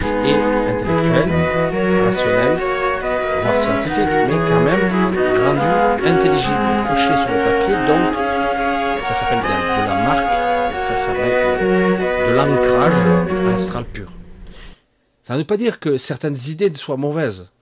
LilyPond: <<
  \new Staff \with { instrumentName = "flute" } { \time 4/4 \tempo 4 = 140 gis'2 b'8 cis''8 dis''4 | cis''4 dis''4 cis''4 dis''4 | e''4 fis''4 cis''2 | dis''4 f''4 fis''2 |
f''4 fis''2 f''4~ | f''4 fis''4 gis''8 fis''8 f''4~ | f''4 fis''4 dis''4 cis''4 | dis''2 cis''2 | }
  \new Staff \with { instrumentName = "viola" } { \time 4/4 dis'2 gis'8 ais'8 b'4 | ais'4 b'4 cis''4 b'4~ | b'4. ais'8 gis'4 ais'8 gis'8 | fis'4 gis'4 fis'4 gis'4~ |
gis'4 ais'4 gis'2 | cis''2 dis''4 cis''4~ | cis''2 b'4 ais'4 | b'4 fis'4 gis'4 fis'4 | }
  \new Staff \with { instrumentName = "cello" } { \time 4/4 b2 e'4 fis'4~ | fis'1 | b8 cis'8 dis'8 fis'8 gis'4 fis'8 e'8 | dis'8 cis'8 b4 cis'4 gis4 |
cis'2 dis'4 cis'4 | gis'4 ais'4 gis'2~ | gis'4 fis'2.~ | fis'4 b2 ais4 | }
  \new Staff \with { instrumentName = "cello" } { \time 4/4 gis2 e4 e,8 e8 | fis4 b4 ais4 b8 ais8 | gis4 dis4 e4 fis4 | b8 ais8 gis4 ais4 c'4 |
cis'4 ais4 c'4 cis'4~ | cis'4 ais4 c'4 cis'4 | b4 ais4 b4 fis4 | b2 f4 fis4 | }
>>